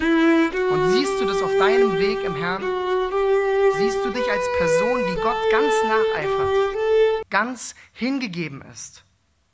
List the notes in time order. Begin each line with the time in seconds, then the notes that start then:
0.00 E4
0.53 F#4
1.03 G4
2.61 F#4
3.11 G4
4.14 B4
5.15 A4
6.22 G4
6.74 A4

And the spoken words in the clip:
Und siehst du das auf deinem Weg im Herrn? Siehst du dich als Person, die Gott ganz nacheifert, ganz hingegeben ist?